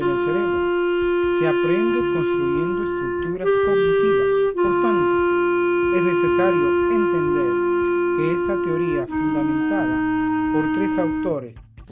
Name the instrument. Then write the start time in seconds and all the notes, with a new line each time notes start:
clarinet
0.00 F4
3.42 G4
4.53 F4
9.07 D#4